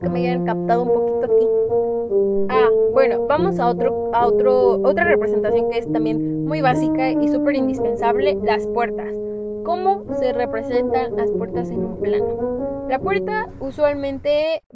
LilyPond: \new Staff \with { instrumentName = "tuba" } { \time 4/4 \tempo 4 = 143 f2 ais4 a4 | ais4 g4 a4 ais4 | f4 ais4 gis4 g4 | gis4 ais4 dis2 |
dis'4 d'4 c'8 ais8 gis8 g8 | gis1 | cis'4. b8 ais8 gis8 fis8 f8 | fis8 gis8 ais8 b8 cis'4 fis4 | }